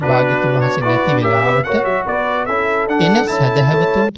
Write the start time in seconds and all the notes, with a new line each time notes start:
0.00 B3 D4 F#4 B4
0.60 C#5
0.80 E4 F#4 B4 D5
1.05 D4
1.20 C#4 G4 A#4 E5
1.43 B3 B4
1.63 A#3 F#4 C#5 F#5
1.84 F#3 E5
2.06 B3 B4 D5
2.45 C#4 E4 A4 E5
2.87 D4 F#5
3.26 C#4 E4 A5
3.71 A3 C#5